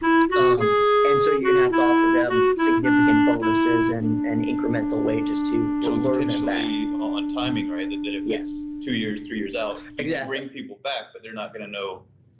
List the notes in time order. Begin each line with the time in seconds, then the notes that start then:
0.01 E4
0.29 F#4
0.58 G#4
1.42 F#4
1.70 E4
2.27 F#4
2.55 E4
2.81 D4
3.39 E4
3.95 D4